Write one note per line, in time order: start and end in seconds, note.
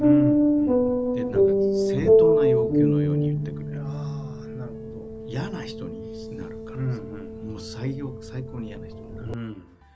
0.00 0.67 D4
0.67 1.33 B3
1.34 2.01 G3
2.05 2.69 A3
2.69 3.35 D3
3.35 9.34 A3